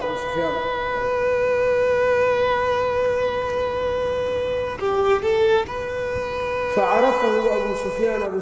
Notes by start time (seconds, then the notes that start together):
0.00 B4
4.79 G4
5.22 A4
5.66 B4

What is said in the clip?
abuu sufyaan. Facarafahu abuu sufyaan abuu